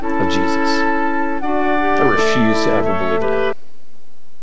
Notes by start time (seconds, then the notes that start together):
0.00 C#4 E4 A4 A5
1.39 D4 F#4 D5 F#5
1.80 G4
2.13 A3 A4 E5
2.50 E4
2.84 A4 C#5
3.20 G4 B4